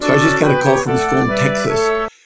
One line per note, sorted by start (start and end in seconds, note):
0.00 0.19 D4
0.00 0.63 F#4
0.00 0.43 A4
0.00 0.40 D5
0.19 0.40 C#4
0.41 0.87 B3
0.41 0.64 B4
0.41 0.83 G5
0.63 0.84 G4
0.63 0.85 C#5
0.84 1.26 A3
0.84 1.27 A4
0.84 1.68 D5
0.84 1.26 F#5
1.26 1.68 G3
1.26 1.69 B4
1.26 2.08 E5
1.68 2.08 A3
1.68 2.08 A4
1.68 2.08 C#5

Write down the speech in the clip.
So I just got a call from a school in Texas,